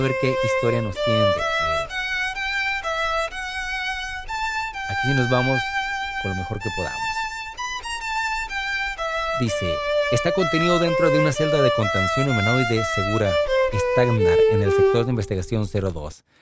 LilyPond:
\new Staff \with { instrumentName = "violin" } { \time 4/4 \tempo 4 = 127 c''2 d''4 e''4 | fis''4 g''4 e''4 fis''4~ | fis''4 a''4 g''2~ | g''2 a''2 |
b''8 ais''8 a''4 g''4 e''4 | d''2 e''4 c''4 | d''4 e''4 f''4 e''4 | d''8 c''8 b'4 a'4 g'4 | }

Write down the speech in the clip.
ver qué historia nos tienen de él. Aquí sí nos vamos con lo mejor que podamos. Dice, está contenido dentro de una celda de contención humanoide segura estándar en el sector de investigación 02.